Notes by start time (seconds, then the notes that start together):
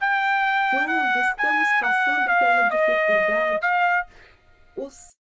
0.00 G5
0.87 F#5
1.37 G#5
1.82 F#5
2.27 F5
2.70 D#5
3.61 F5